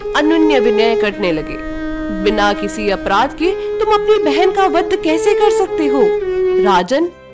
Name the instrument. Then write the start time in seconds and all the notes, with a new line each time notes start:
viola
0.00 G#4
1.11 D#4
3.39 G#4
5.07 A4
5.66 G#4
6.21 F#4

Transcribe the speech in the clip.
अनुन्य विनय करने लगे। बिना किसी अपराध के तुम अपनी बहन का वध कैसे कर सकते हो? राजन,